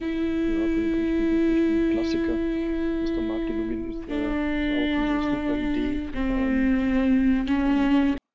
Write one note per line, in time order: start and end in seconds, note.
0.00 4.08 E4
4.08 6.12 D4
6.14 7.47 C4
7.47 8.15 C#4